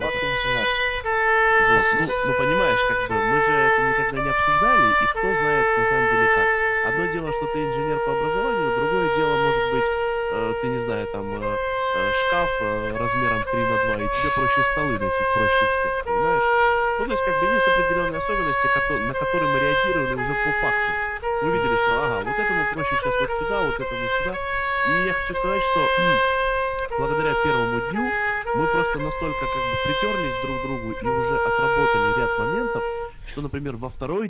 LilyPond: \new Staff \with { instrumentName = "oboe" } { \time 4/4 \tempo 4 = 58 b'4 a'4 b'4 a'4 | d''4 a'2 ais'4~ | ais'2. c''4~ | c''8 cis''8 c''8 cis''4 c''4 ais'8~ |
ais'8 c''4 cis''4 c''4 gis'8~ | gis'8 ais'4 gis'8 cis''16 b'16 ais'8 c''8 cis''8~ | cis''8 c''4. ais'4 gis'8 ais'8 | c''2 ais'2 | }